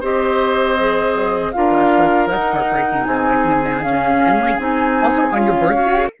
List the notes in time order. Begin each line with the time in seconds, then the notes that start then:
0.00 C4 G4 C5 D#5
0.78 G#4
1.52 D4 F4 A#4 F5
2.28 D#4 F#5
3.03 C4 G#4 G#5
3.81 C#4 F5
4.57 C4 D#4 G#5
5.32 C#4 F4 F5
5.70 F#4 C#5